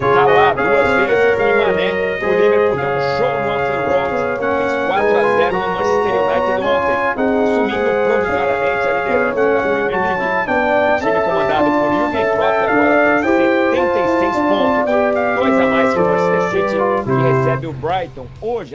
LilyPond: <<
  \new Staff \with { instrumentName = "trumpet" } { \time 4/4 \tempo 4 = 109 cis''8 dis''8 f''4 fis''8 f''8 dis''4~ | dis''4 f''2. | fis''4 gis''4 ais''2 | gis''4 fis''2 f''4~ |
f''4 fis''4 a''4 g''4 | a''2~ a''8 g''8 f''4 | g''4 a''2 g''8 f''8 | e''4 d''2 c''4 | }
  \new Staff \with { instrumentName = "horn" } { \time 4/4 gis'4 cis''2. | c''4 cis''2.~ | cis''4 b'4 ais'8 b'8 cis''4~ | cis''4 gis'4 c''4 cis''4~ |
cis''2. d''4 | e''4 d''4 e''4 d''4 | c''2 d''2 | c''2 b'4 g'4 | }
  \new Staff \with { instrumentName = "trombone" } { \time 4/4 f'8 fis'8 gis'4 ais'2 | gis'1 | cis'4 dis'8 f'8 fis'2 | f'4 dis'4 gis'2~ |
gis'4 cis'4 fis'8 e'8 d'4 | a'8 g'8 f'4 a'2 | g'4 f'2 g'4~ | g'4 a'4 g'8 f'8 e'4 | }
  \new Staff \with { instrumentName = "tuba" } { \time 4/4 cis4 cis'8 c'8 ais8 gis8 fis4 | gis4 cis2 cis'8 b8 | ais4 gis4 fis8 gis8 ais8 b8 | cis'4 c'4 gis4 cis'4~ |
cis'8 b8 a8 gis8 fis4 b4 | cis'4 d'4 cis'4 d'4 | e'4 f'8 e'8 d'8 c'8 b4 | c'4 f4 g4 c4 | }
>>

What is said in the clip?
Salah duas vezes e Mané, o Liverpool deu um show no Anfield Road e fez 4 a 0 no Manchester United ontem, assumindo provisoriamente a liderança da Premier League. O time comandado por Jürgen Klopp agora tem 76 pontos, dois a mais que o Manchester City, que recebe o Brighton hoje